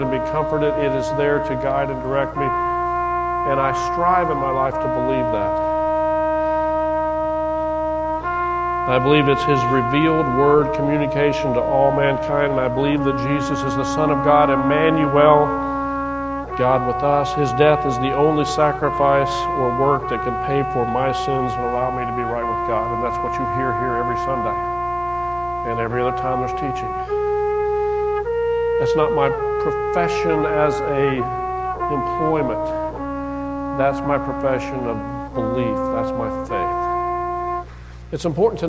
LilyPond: \new Staff \with { instrumentName = "trombone" } { \time 4/4 \tempo 4 = 51 dis'2 f'2 | dis'2. f'4~ | f'4 dis'2 cis'4~ | cis'2 fis'2 |
f'4 fis'2 f'4~ | f'2 fis'4 gis'4 | ais'4 gis'4. fis'8 f'8 dis'8 | cis'2 c'4 f'4 | }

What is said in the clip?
and be comforted. It is there to guide and direct me. And I strive in my life to believe that. I believe it's His revealed word communication to all mankind, and I believe that Jesus is the Son of God, Emmanuel, God with us. His death is the only sacrifice or work that can pay for my sins and allow me to be right with God. And that's what you hear here every Sunday and every other time there's teaching. That's not my profession as a employment. That's my profession of belief. That's my faith. It's important to